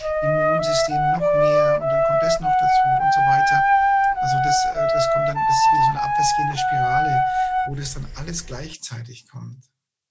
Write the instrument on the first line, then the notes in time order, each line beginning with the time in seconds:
flute
0.00 D#5
0.58 E5
0.88 F#5
1.19 D5
1.79 E5
2.40 F#5
2.98 G5
4.14 F#5
4.74 E5
5.34 A5
5.94 G#5
6.55 F#5